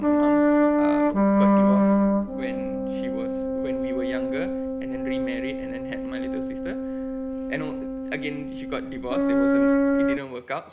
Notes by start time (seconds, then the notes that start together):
0.00 D4
1.13 G3
2.25 C4
9.09 C#4